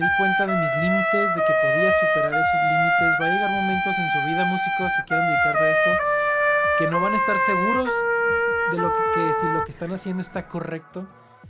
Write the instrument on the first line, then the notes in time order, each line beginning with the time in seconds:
trumpet
0.00 G5
0.47 E5
1.37 D#5
2.31 F5
3.20 G5
5.09 F5
5.54 D#5
5.99 D5
6.92 C5
7.85 A#4
8.77 A4